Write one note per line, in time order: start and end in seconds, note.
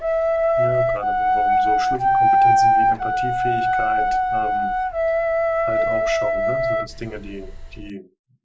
0.00 0.98 E5
0.99 1.97 F#5
1.98 2.96 G5
2.97 4.92 F#5
4.92 6.89 E5